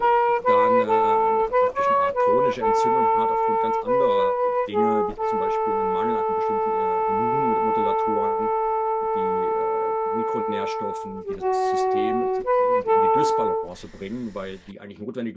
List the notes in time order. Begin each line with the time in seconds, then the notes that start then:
0.00 A#4
0.43 B4
0.86 A4
1.50 B4
1.73 C#5
2.13 B4
2.59 A4
3.84 B4
4.70 G#4
5.16 A4
11.25 G4
11.36 F#4
12.44 B4
12.84 A4